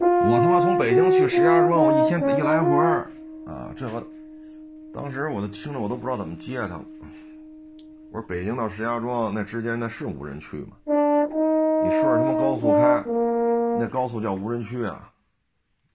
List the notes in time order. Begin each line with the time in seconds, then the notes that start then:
0.00 F4
0.87 F#4
1.32 F4
1.73 D#4
2.19 C#4
2.40 D#4
2.60 F4
3.04 D#4
10.86 D4
11.30 D#4
12.61 D4
13.05 A#3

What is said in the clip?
我他妈从北京去石家庄，我一天一来回啊，这个当时我都听着，我都不知道怎么接他了。我说北京到石家庄那之间那是无人区吗？你顺着他妈高速开，那高速叫无人区啊！